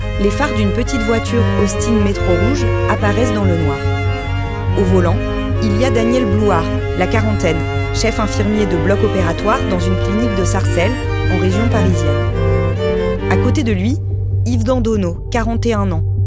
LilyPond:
<<
  \new Staff \with { instrumentName = "violin" } { \time 4/4 \tempo 4 = 141 dis''2 f''4 dis''4~ | dis''4 f''4 cis''4 dis''4 | f''2. dis''4~ | dis''4 cis''2 dis''4 |
f''1~ | f''4 dis''2 d''4~ | d''4 ais''4 g''4 f''8 dis''8 | d''4 c''4 d''8 c''8 ais'4 | }
  \new Staff \with { instrumentName = "violin" } { \time 4/4 c''2 cis''2~ | cis''4 c''4 ais'4 gis'4~ | gis'2 ais'2 | gis'1~ |
gis'1 | g'2 f'2~ | f'4 ais'4. g'8 c''8 a'8 | f'4 g'4 a'4 g'4 | }
  \new Staff \with { instrumentName = "viola" } { \time 4/4 gis'2. ais'4 | gis'4 f'2 dis'4 | cis'1 | c'4 f'2 c'4 |
cis'1 | d'4 dis'4 c'4 ais4~ | ais4 f'8 d'8 g'8 dis'8 c'4 | ais2 a4 d'4 | }
  \new Staff \with { instrumentName = "cello" } { \time 4/4 gis2 cis'4 g4 | gis4 a4 ais4 c'4 | cis'4. c'8 ais8 gis8 fis4 | gis4 cis2 gis4 |
cis'4 cis2 c'4 | b4 c'4 a4 ais4~ | ais4 d'8 ais8 dis'4 a8 f8 | ais4 e4 fis4 g4 | }
>>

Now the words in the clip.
les phares d'une petite voiture Austin Métro Rouge apparaissent dans le noir. Au volant, il y a Daniel Blouard, la quarantaine, chef infirmier de bloc opératoire dans une clinique de Sarcelles, en région parisienne. À côté de lui, Yves Dandonneau, 41 ans,